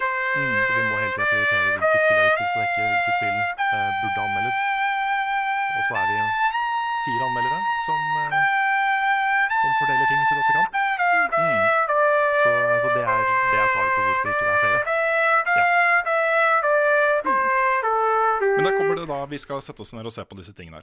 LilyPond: \new Staff \with { instrumentName = "trumpet" } { \time 4/4 \tempo 4 = 101 c''2 d''4 dis''4 | f''2 g''2~ | g''2 a''4 ais''4~ | ais''2 g''2 |
a''2 g''8 f''8 e''4 | d''2 c''2 | d''4 e''4 f''4 e''4 | d''4 c''4 a'4 g'4 | }